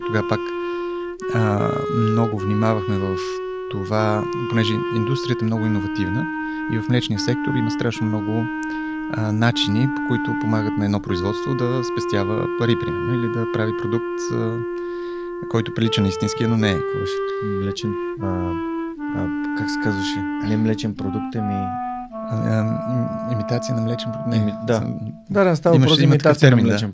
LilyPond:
\new Staff \with { instrumentName = "clarinet" } { \time 4/4 \tempo 4 = 76 f'4. fis'8 gis'4 fis'4~ | fis'4 f'2 dis'4~ | dis'4 d'4 dis'2 | d'2 f'2~ |
f'1 | a'4 g'4. f'8 e'4 | d'2~ d'8 c'8 b4 | a1 | }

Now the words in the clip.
Тогава пак а, много внимавахме в това, понеже индустрията е много иновативна и в млечния сектор има страшно много а, начини, по които помагат на едно производство да спестява пари, примерно, или да прави продукт, а, който прилича на истинския, но не е. Млечен... А, а, как се казваше? Не млечен продукт, ами... А, а, им- имитация на млечен продукт. Не, Ими- да. съм- Да, да, става въпрос за имитация на термин, млечен да.